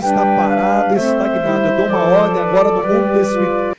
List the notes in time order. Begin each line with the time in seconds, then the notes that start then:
0.00 G3 D4 B4 G5
0.48 F5
0.94 A3 C4 C5 E5
1.41 G3 E4
1.89 F3 A4 D5
2.35 B4
2.61 A4
2.81 G3 G4 B4
3.30 F4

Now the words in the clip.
está parado, estagnado. Eu dou uma ordem agora no mundo do Espírito: